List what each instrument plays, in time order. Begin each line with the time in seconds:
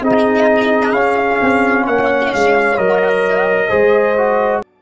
0.00 tuba C4, trombone D#4, horn G#4, trumpet D#5
0.92 tuba C#4, trombone C#4, trumpet F5
1.41 tuba C4
1.86 tuba A#3, horn C#5, trumpet F#5
2.32 tuba G#3, trumpet F5
2.77 tuba F#3, trombone A#4, trumpet D#5
3.68 tuba G#3, trombone G#4, horn C5
4.17 trombone F#4